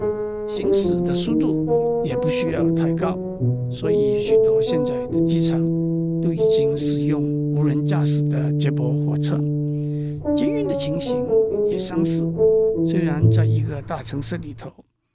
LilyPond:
\new Staff \with { instrumentName = "tuba" } { \time 4/4 \tempo 4 = 141 gis4. g8 f4 dis4 | ais4 b4 e4 fis4 | b,4 gis4 a4 b4 | e2. a4 |
d1~ | d1 | d'4 cis'4 b8 a8 gis8 fis8 | e4 a4 e4 a,4 | }